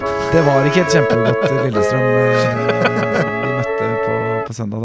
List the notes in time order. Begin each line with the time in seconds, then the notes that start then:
0.00 C#4 E4 G#4 C#5
0.85 A3 C#5
1.72 G#3 G#4 C5 D#5
2.54 C#4 C#5 E5
3.64 A4